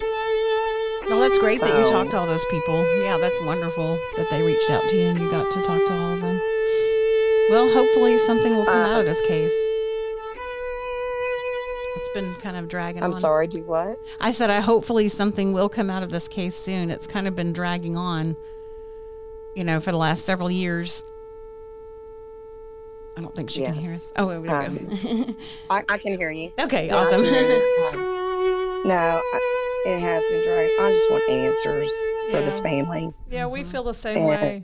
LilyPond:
\new Staff \with { instrumentName = "violin" } { \time 4/4 \tempo 4 = 58 a'4 g'8 a'8 b'2 | a'4 g'4 a'2~ | a'2 b'2 | a'1~ |
a'1~ | a'1~ | a'2 b'4 fis'4 | b'4 a'2. | }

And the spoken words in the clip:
Well, that's great that you talked to all those people. Yeah, that's wonderful that they reached out to you and you got to talk to all of them. Well, hopefully something will come out Uh, of this case. It's been kind of dragging on. I'm on. sorry, do what? I said, I hopefully something will come out of this case soon. It's kind of been dragging on, you know, for the last several years. I don't think she can hear us. Oh, there we go. I, I can hear you. okay, Yeah, awesome. you. Um, no, I, it has been dragging. I just want answers for this family. Yeah, we feel the same way.